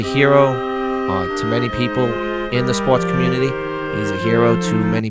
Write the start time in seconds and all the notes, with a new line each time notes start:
0.00 C4 G4 D#5
1.26 A#3 D4
1.68 G#3 D#4 C5
2.07 F4
2.50 G3 G4 A#4
2.93 F3 D5
3.35 D#3 C5
4.19 F3 F4 A4
4.59 D#4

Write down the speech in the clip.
hero uh, to many people in the sports community. He's a hero to many